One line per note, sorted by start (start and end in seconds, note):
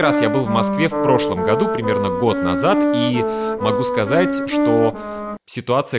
0.00 0.44 D4
0.44 0.89 G3
0.89 1.34 D3
1.35 1.80 A3
1.80 2.25 B3
2.25 2.69 C#4
2.69 3.12 D4
3.12 3.57 A3
3.58 4.03 B3
4.03 4.48 C#4
4.49 4.92 D4
4.92 5.37 G#3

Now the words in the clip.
раз я был в Москве в прошлом году, примерно год назад, и могу сказать, что ситуация